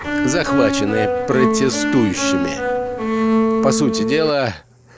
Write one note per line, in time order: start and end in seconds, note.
0.04 0.44 D4
0.44 0.87 C#4
0.87 1.30 B3
1.30 1.71 A3
1.71 2.14 D4
2.15 2.56 C#4
2.56 2.98 B3
2.99 4.27 A3